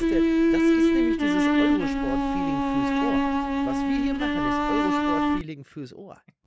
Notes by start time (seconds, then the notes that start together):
0.00 E4
1.18 D4
1.79 C#4
4.19 D4